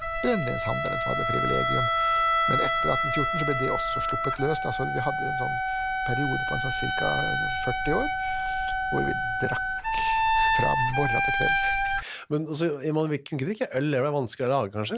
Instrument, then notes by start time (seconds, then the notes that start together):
oboe
0.00 E5
4.37 F#5
9.83 A5
10.92 G5